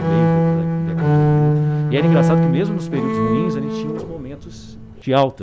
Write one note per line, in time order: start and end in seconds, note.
0.00 1.00 E3
1.00 1.98 D3
1.98 2.96 E3
2.96 3.96 A3